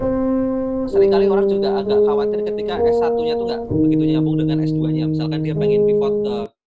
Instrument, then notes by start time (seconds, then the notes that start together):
tuba
0.00 C4
0.91 G3
1.83 G#3
2.76 A#3
3.70 D#3
5.54 G#3